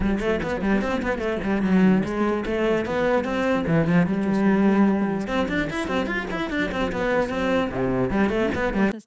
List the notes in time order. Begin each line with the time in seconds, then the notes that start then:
0.00 G3
0.19 A3
0.43 B3
0.61 G3
0.81 C4
1.02 B3
1.18 A3
1.43 G3
1.62 F#3
2.04 G#3
2.45 A3
2.85 B3
3.24 C4
3.67 E3
3.87 F3
4.06 G3
5.27 C4
5.48 D4
5.70 E4
5.87 C4
6.06 F4
6.30 E4
6.50 D4
6.71 C4
6.92 B3
7.29 C4
7.70 C3
8.10 G3
8.29 A3
8.54 B3
8.73 G3